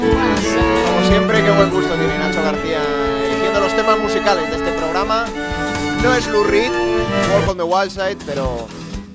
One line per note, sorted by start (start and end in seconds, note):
0.00 0.42 A2
0.00 0.21 C#4
0.00 0.41 E4
0.00 0.18 A4
0.18 0.41 D4
0.18 0.39 B4
0.41 0.64 A3
0.41 0.84 E4
0.41 1.27 A4
0.41 0.86 C#5
0.64 0.86 G#3
0.86 1.29 F#3
0.86 1.29 F#4
0.86 1.28 D5
1.28 1.70 E3
1.28 1.73 C#4
1.28 1.71 G4
1.28 1.71 E5
1.70 1.92 D3
1.70 2.57 D4
1.70 1.92 F#4
1.70 2.53 F#5
1.92 2.13 E3
1.92 2.16 G4
2.15 2.35 F#3
2.15 6.65 A4
2.35 2.56 G3
2.53 5.34 A3
2.53 5.35 C#4
2.53 5.32 E5
5.34 5.77 D4
5.34 6.42 D4
5.34 6.20 F#5
5.80 6.20 D3
6.20 6.41 D4
6.20 7.08 A5
6.42 6.64 C4
6.42 6.63 E4
6.65 6.86 A#3
6.65 7.07 F4
6.65 7.47 D5
6.86 7.07 A3
7.07 7.28 G3
7.07 7.47 A#4
7.07 7.28 E5
7.28 7.47 E3
7.28 7.39 F5
7.40 7.47 G5